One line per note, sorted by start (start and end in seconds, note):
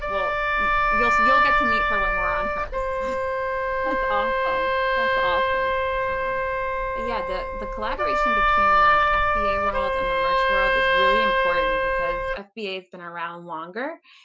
0.00 2.65 D5
2.72 7.98 C5
7.98 9.73 D5
9.73 12.37 C5